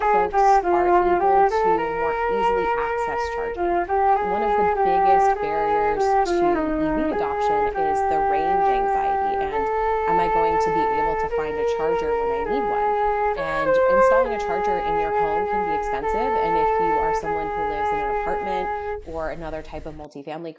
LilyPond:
\new Staff \with { instrumentName = "flute" } { \time 4/4 \tempo 4 = 101 gis'8 g'8 f'4 g'8 a'8 ais'4~ | ais'2 f'8 g'8 gis'4 | g'4 gis'4 g'8 f'8 dis'4 | gis'4 g'2. |
a'2. ais'4~ | ais'4 gis'4. cis''8 c''4 | gis'2. a'4~ | a'4 gis'2. | }